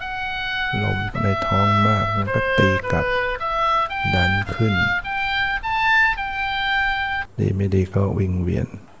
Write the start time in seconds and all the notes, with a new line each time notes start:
0.00 F#5
1.14 E5
2.26 C5
2.82 B4
3.39 E5
3.89 G5
4.46 F5
5.04 G5
5.62 A5
6.16 G5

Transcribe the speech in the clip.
ลมในท้องมากมันก็ตีกลับดันขึ้นดีไม่ดีก็วิงเวียน